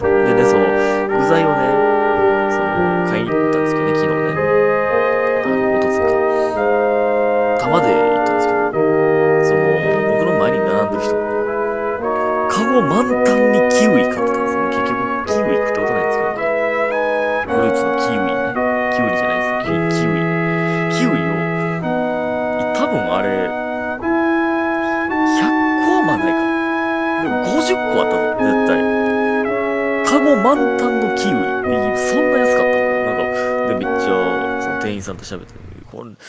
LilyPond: <<
  \new Staff \with { instrumentName = "trumpet" } { \time 4/4 \tempo 4 = 55 g'4 ais'2 dis''4~ | dis''2 f''2 | dis''2 b'4 cis''4 | dis''4 cis''4 dis''4 e''8 gis''8 |
fis''4 dis''4 e''2 | fis''2 gis''4 a''4 | gis''4 fis''4 gis''4 e''4 | fis''4 dis''2 fis''4 | }
  \new Staff \with { instrumentName = "horn" } { \time 4/4 d'4 g'2 ais'4 | c''4 g'4 c''4 ais'8 gis'8 | g'4 ais'4 gis'4 fis'4~ | fis'2 b'8 ais'8 b'4 |
cis''4 b'2.~ | b'1~ | b'4. a'8 gis'2 | fis'1 | }
  \new Staff \with { instrumentName = "trombone" } { \time 4/4 ais4 d'2 g'4 | gis'4 dis'2 d'4 | ais4 dis'4. e'8 dis'8 cis'8 | b4 cis'4 gis'8 fis'8 e'8 dis'8 |
cis'4 fis'4 gis'2 | dis'2 e'4 fis'4 | e'4 dis'2 cis'4~ | cis'4 b2 cis'4 | }
  \new Staff \with { instrumentName = "tuba" } { \time 4/4 g4. gis8 g8 f8 dis4 | gis8 ais8 c'8 ais8 gis4 ais4 | dis4 g4 gis4 ais4 | b4 ais4 gis2 |
ais4 b4 e2 | b2 e'4 dis'4 | e'4 b4 c'4 cis'4 | ais4 b2 ais4 | }
>>